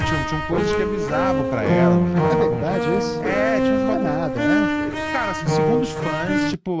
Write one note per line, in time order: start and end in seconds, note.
0.00 0.53 D#4
0.57 1.09 G#3
1.09 1.64 C4
1.67 2.18 F3
2.18 2.71 D#3
2.71 3.26 A#3
3.28 4.36 C4
4.36 4.91 D4
4.93 5.46 D#4
5.46 6.01 D#3
6.02 6.26 D#4
6.26 6.54 D4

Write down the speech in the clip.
tinham, tinham coisas que avisavam pra ela, onde É passavam. verdade isso? É, tinha uns é bagulho. nada, é. Cara, assim, segundo os fãs, tipo,